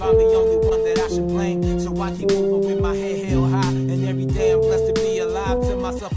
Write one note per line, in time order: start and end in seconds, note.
0.02 1.09 A3
1.09 2.18 F3
2.21 3.27 G3
3.27 4.36 C3
4.36 5.45 A3
5.45 5.99 B3